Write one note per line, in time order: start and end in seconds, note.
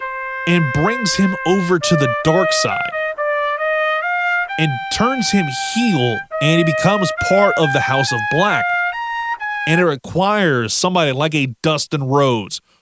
0.00 1.78 C5
1.80 2.23 D5
2.23 2.68 D#5
2.69 2.91 F5
2.91 3.13 D#5
3.17 3.58 D5
3.58 4.02 D#5
4.02 4.47 F5
4.48 6.27 G5
6.30 7.16 D#5
7.16 7.61 F5
7.62 8.06 G5
8.06 8.49 G#5
8.49 8.92 F5
8.92 9.37 A#5
9.39 9.84 G#5